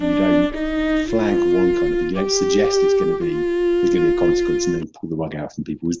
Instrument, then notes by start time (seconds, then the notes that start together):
viola
0.00 D4
0.54 D#4
1.07 F4
2.14 G4
3.20 F4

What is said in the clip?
you don't flag one kind of thing. You don't suggest it's going to be there's going to be a consequence and then pull the rug out from people, because